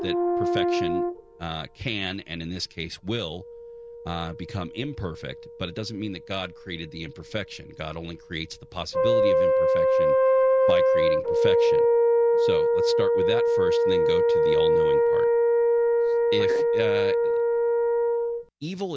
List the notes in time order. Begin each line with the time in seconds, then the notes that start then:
0.00 F4
1.14 A#4
8.93 C5
11.24 A#4